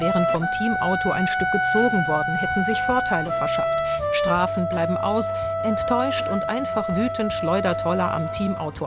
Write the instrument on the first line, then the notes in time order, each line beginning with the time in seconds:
clarinet
0.00 E5
0.39 F#5
3.27 E5
3.99 D5
4.36 E5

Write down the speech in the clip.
wären vom Teamauto ein Stück gezogen worden, hätten sich Vorteile verschafft. Strafen bleiben aus. Enttäuscht und einfach wütend schleudert Holler am Teamauto